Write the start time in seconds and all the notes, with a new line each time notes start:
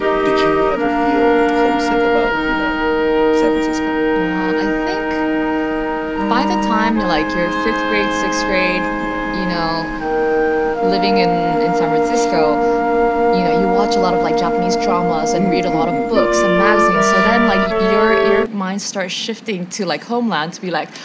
0.00 D#4 G4 A#4 D#5
0.75 A#3 D4 F5
2.31 D#3 D#4 G5
4.61 D#4
6.15 G3 A#5
6.93 G#3 C5 G#5
9.99 D#3 A#4 G5
10.75 A#3 D4 F5
16.14 F4 D5
16.55 A3
16.91 G3 A#4 E5
17.67 A3 A4 C#5
18.08 G4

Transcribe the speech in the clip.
did you ever feel homesick about you know San Francisco? Uh, I think by the time you're like you're fifth grade, sixth grade, Yeah. you know, living in, in San Francisco, you know you watch a lot of like Japanese dramas and mm, read a mm, lot of mm, books and magazines. So then like your your mind starts shifting to like homeland to be like,